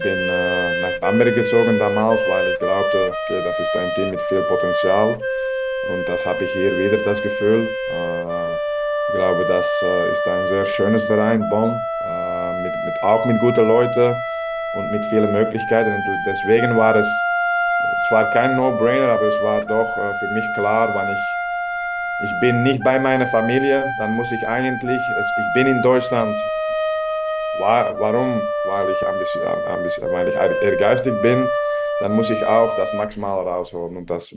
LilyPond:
\new Staff \with { instrumentName = "clarinet" } { \time 4/4 \tempo 4 = 58 c''4 b'4 c''8 d''8 dis''4 | d''4 c''2. | d''2. e''4~ | e''2. g''4 |
f''2 d''4 f''4~ | f''2 g''2 | f''4 dis''2 d''4~ | d''4 c''4 d''4 dis''4 | }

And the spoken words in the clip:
bin äh, nach Bamberg gezogen damals, weil ich glaubte, okay, das ist ein Team mit viel Potenzial. Und das habe ich hier wieder das Gefühl. Äh, ich glaube, das äh, ist ein sehr schönes Verein, Bonn, äh, mit, mit, auch mit guten Leuten und mit vielen Möglichkeiten. Und deswegen war es zwar kein No-Brainer, aber es war doch äh, für mich klar, wann ich ich bin nicht bei meiner Familie, dann muss ich eigentlich, ich bin in Deutschland. Warum? Weil ich ein bisschen, ein bisschen weil ich ehrgeizig bin, dann muss ich auch das Maximale rausholen und das